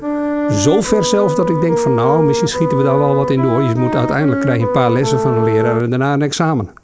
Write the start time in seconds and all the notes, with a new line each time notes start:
0.00 D4
0.83 B3
1.67 A#3
2.50 B3
3.35 E4
3.75 D#4
4.17 C#4
4.58 B3
5.00 A3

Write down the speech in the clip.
Zo ver zelfs dat ik denk van nou, misschien schieten we daar wel wat in door. Je moet uiteindelijk krijg je een paar lessen van een leraar en daarna een examen.